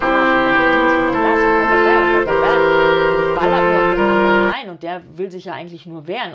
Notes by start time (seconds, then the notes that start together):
0.00 C4 E4 G4 C5
0.56 B3
1.12 A3 A4
1.68 F4
2.26 E3 G4 A#4
3.38 F3 F4 A4
3.96 G3 A#4